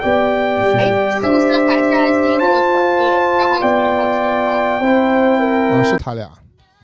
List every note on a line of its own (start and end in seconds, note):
0.00 0.62 B3
0.00 2.41 G4
0.00 1.22 D5
0.00 1.20 G5
0.62 1.22 G3
1.22 2.41 D4
1.22 3.60 C5
1.22 2.39 E5
2.39 4.80 F4
2.39 3.61 F4
2.39 3.59 A5
3.60 4.80 B3
3.60 4.79 D5
3.60 5.98 G5
4.79 5.98 C4
4.79 5.98 E4
4.79 5.39 C5
5.39 5.98 A#4